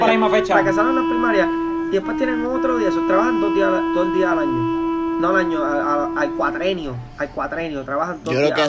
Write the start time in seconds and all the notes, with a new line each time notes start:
0.00 F#4
0.49 E4
1.98 D#4
2.49 E4